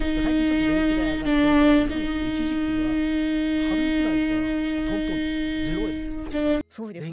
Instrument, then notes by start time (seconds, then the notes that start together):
viola
0.00 D#4
1.25 D4
1.89 D#4
6.32 D4